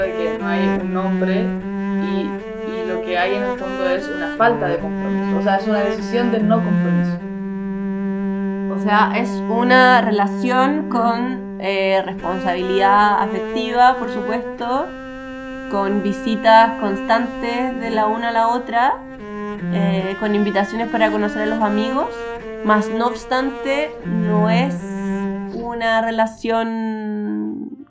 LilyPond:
\new Staff \with { instrumentName = "cello" } { \time 4/4 \tempo 4 = 75 a8 g8 fis4 g4 a4 | b8 c'8 d'8 d8 g4 a8 g8 | f4 g2.~ | g2.~ g16 c'8 b16~ |
b16 a4 b4 c'4.~ c'16~ | c'1 | gis8 f8 f'4 dis'8 d'8 c'8 ais8 | a4 ais4 f4 g4 | }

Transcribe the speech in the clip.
de que no hay un nombre y, y lo que hay en el fondo es una falta de compromiso. O sea, es una decisión de no compromiso. O sea, es una relación con eh, responsabilidad afectiva, por supuesto, con visitas constantes de la una a la otra, eh, con invitaciones para conocer a los amigos, más no obstante, no es una relación